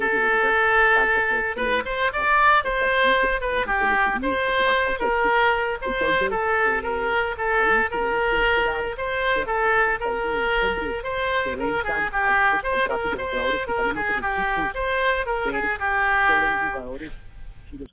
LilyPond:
\new Staff \with { instrumentName = "oboe" } { \time 4/4 \tempo 4 = 114 a'2. b'8 c''8 | d''4 c''4. b'8 g'4 | c''4. ais'4. c''4 | a'4 ais'4 a'4 ais'4~ |
ais'4 c''4 a'4 ais'4~ | ais'4 c''4 ais'8 gis'8 g'4 | c''8 ais'8 c''4 ais'8 gis'8 g'4 | c''4 ais'8 gis'8 g'2 | }